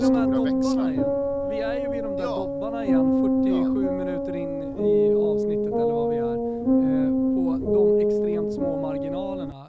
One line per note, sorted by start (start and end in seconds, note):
0.00 0.95 C4
0.97 2.86 C#4
2.86 3.81 C4
3.81 4.76 C#4
4.77 5.71 G#3
5.71 6.65 A#3
6.65 7.60 C4
7.64 8.57 G#3
8.57 9.52 C#4